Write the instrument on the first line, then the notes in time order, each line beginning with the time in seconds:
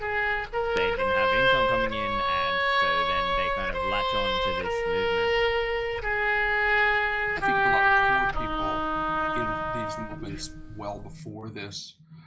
oboe
0.00 G#4
0.52 A#4
0.97 C5
1.90 C#5
3.73 C5
4.63 A#4
6.02 G#4
7.40 G4
8.33 D#4